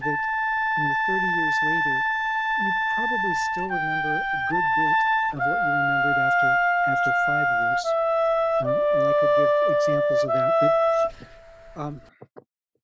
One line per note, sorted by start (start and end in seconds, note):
0.00 3.69 A5
3.69 4.51 G5
4.51 5.33 A5
5.38 7.83 F5
7.83 8.64 E5
8.64 10.27 D5
10.27 11.09 E5